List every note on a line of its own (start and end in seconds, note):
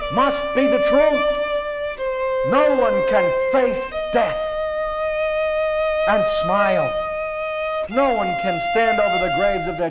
0.00 1.97 D5
1.97 3.91 C5
3.91 7.85 D#5
7.90 9.81 F5